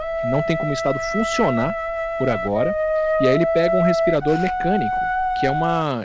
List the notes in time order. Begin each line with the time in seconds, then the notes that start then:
0.00 E5
2.52 D#5
3.33 E5
4.19 F#5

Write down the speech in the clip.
que não tem como o Estado funcionar por agora. E aí ele pega um respirador mecânico que é uma.